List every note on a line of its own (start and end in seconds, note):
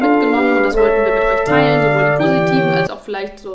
0.00 0.70 D4
0.00 0.36 F4
0.00 0.37 A4
0.00 0.73 F5
0.36 0.72 G4
0.36 0.73 B4
0.70 1.43 A3
0.70 2.20 A4
0.70 1.46 C#5
0.70 1.45 E5
1.45 2.18 D3
1.45 2.55 D5
1.45 2.18 F5
2.18 2.87 E3
2.18 2.87 G4
2.18 2.87 G5
2.55 2.87 C#5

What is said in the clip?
mitgenommen und das wollten wir mit euch teilen, sowohl die positiven als auch vielleicht so